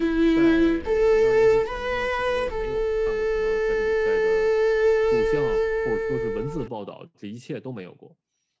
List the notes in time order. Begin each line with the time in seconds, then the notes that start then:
0.00 E4
0.85 A4
1.66 B4
2.50 A4